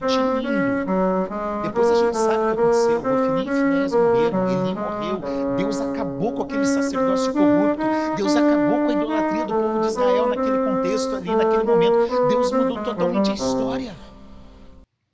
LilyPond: \new Staff \with { instrumentName = "bassoon" } { \time 4/4 \tempo 4 = 139 c'4 cis'4 fis4 gis4 | ais4 a4 ais4 c'4 | cis'4 ais4 fis4 gis4 | cis2. cis'4 |
c'4 d'4 dis'4 d'4~ | d'4 dis'4 a4 b4 | c'2 a4 ais4 | b4 c'8 gis8 f8 g8 c4 | }